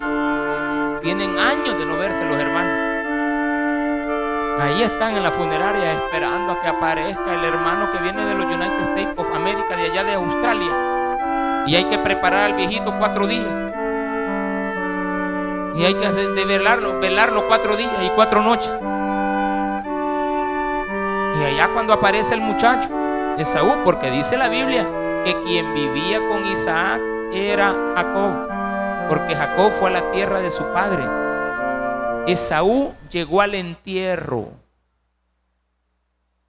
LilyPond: <<
  \new Staff \with { instrumentName = "flute" } { \time 4/4 \tempo 4 = 59 a'4 d''4 e''4 f''4~ | f''4 g''4 a''4 g''4~ | g''4 a''4. g''4 fis''8~ | fis''8 e''2 d''4.~ |
d''8 e''4 fis''4 g''4 a''8~ | a''8 ais''4 a''8 g''8 fis''4 e''8~ | e''8 d''8 cis''2 d''4~ | d''4 c''2 d''4 | }
  \new Staff \with { instrumentName = "oboe" } { \time 4/4 f'4 a'2. | d''4 c''2 d''4 | c''4 a'4 d''4 e''8 a'8~ | a'8 b'4 a'2 b'8~ |
b'8 c''2 b'4 d''8~ | d''2 e''8 a'8 d''8 b'8 | a'8 gis'8 a'2 f'4 | g'2 f'2 | }
  \new Staff \with { instrumentName = "clarinet" } { \time 4/4 d'4 f'4 e'4 d'4 | a'4 g'4 f'8 e'8 f'4 | e'4 g'8 a'8 f'4 e'8 fis'8 | d'8 b8 e'8 cis'4 d'4 g'8~ |
g'4. a'4 d'4 fis'8~ | fis'8 g'4 fis'8 e'8 fis'8 d'8 b8 | e'2. d'8 c'8 | ais2 a4 ais4 | }
  \new Staff \with { instrumentName = "bassoon" } { \time 4/4 d4 d'4 cis'4 d'4~ | d'4 e'4 f'4 e'4 | c'8 d'8 e'8 f'8 d'8 b8 cis'8 d'8 | b8 g4 a8 g8 fis4 g8~ |
g8 c'8 b8 a4 g4 d'8~ | d'8 g8 a8 b8 cis'8 d'8 b8 gis8 | e4 a2 ais8 a8 | g8 f8 dis4. d8 c8 ais,8 | }
>>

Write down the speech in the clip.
Tienen años de no verse los hermanos. Ahí están en la funeraria esperando a que aparezca el hermano que viene de los United States of America, de allá de Australia. Y hay que preparar al viejito cuatro días. Y hay que de velarlo, velarlo cuatro días y cuatro noches. Y allá cuando aparece el muchacho, Esaú, porque dice la Biblia que quien vivía con Isaac era Jacob, porque Jacob fue a la tierra de su padre. Esaú llegó al entierro.